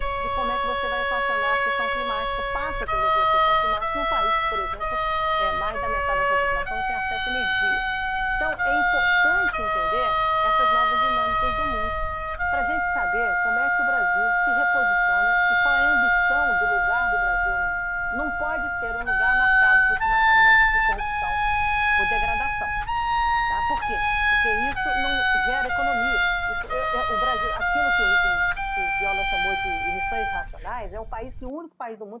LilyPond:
\new Staff \with { instrumentName = "oboe" } { \time 4/4 \tempo 4 = 63 cis''2. dis''4 | e''4 dis''4 cis''4 fis''4~ | fis''4 f''4 dis''2~ | dis''4 f''2.~ |
f''1 | fis''4 a''4 gis''2 | ais''4 gis''4 fis''4 f''4 | dis''4 f''4 g''2 | }